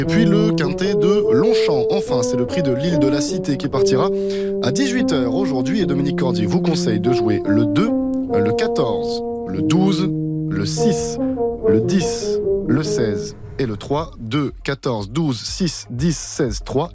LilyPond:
\new Staff \with { instrumentName = "tuba" } { \time 4/4 \tempo 4 = 145 e4. fis8 gis4 a4~ | a4 b4 cis'4 d'4 | fis4 g2. | c'2 f2~ |
f4 f'4 d'4 c'4 | ais2. dis4~ | dis2 ais4 c'8 ais8 | a8 f8 ais8 gis8 g8 dis8 gis4 | }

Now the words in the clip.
Et puis le quintet de Longchamp. Enfin, c'est le prix de l'île de la Cité qui partira à 18h aujourd'hui. Et Dominique Cordier vous conseille de jouer le 2, le 14, le 12, le 6, le 10, le 16 et le 3, 2, 14, 12, 6, 10, 16, 3.